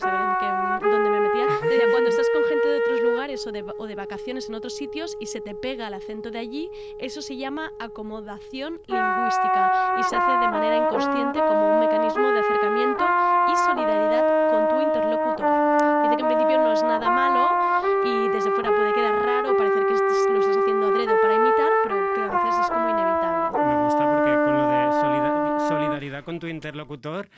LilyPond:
\new Staff \with { instrumentName = "trombone" } { \time 4/4 \tempo 4 = 74 fis'4 gis'4 ais'2 | gis'1~ | gis'2. fis'4~ | fis'8 f'8 dis'8 cis'8 dis'4 gis'4 |
f'4 dis'2 d'4 | dis'4 f'4 g'4 gis'4 | g'2 a'4 g'8 f'8 | e'4 d'2. | }